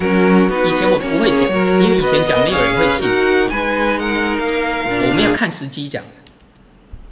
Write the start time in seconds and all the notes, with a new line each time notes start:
0.00 F#3 C#4 F#4 A#4
0.48 B3 D#4 B4
0.99 A#3 C#4 C#5
1.27 G#4
1.48 F#3 F#4 A#4
2.00 B3 B4 D#5
2.25 A#4 D#5
2.49 C#4 G#4 C#5 F5
2.75 B4
2.98 D#4 F#4 A#4 F#5
3.49 G#3 D#4 B4 G#5
3.98 A#4 F#5
4.38 A#3 F5
4.85 A#2 D4
5.15 G#4